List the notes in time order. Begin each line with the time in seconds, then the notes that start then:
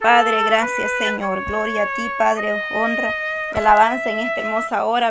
0.00 A4
0.60 B4
1.21 C#5
2.36 D#5
3.54 E5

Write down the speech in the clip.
Padre, gracias Señor. Gloria a ti, Padre, honra y alabanza en esta hermosa hora.